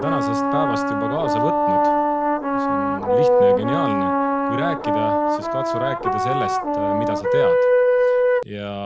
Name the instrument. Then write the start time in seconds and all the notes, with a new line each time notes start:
trombone
0.00 C#4
1.21 D4
2.41 C#4
3.05 B3
3.60 C#4
4.83 D4
5.41 E4
6.04 F#4
6.63 D4
7.23 B4